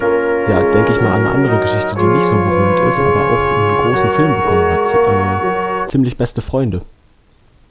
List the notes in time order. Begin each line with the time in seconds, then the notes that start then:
0.00 A#3 C#4 F4 A#4
0.51 G#3
0.96 F#3 F#4
1.46 D#4
1.95 F3 F4 G#4 C#5
2.47 B4
2.94 C#3 G#4
3.92 F#3 F#4 A#4
4.44 G#3
4.91 A#3
5.41 F#3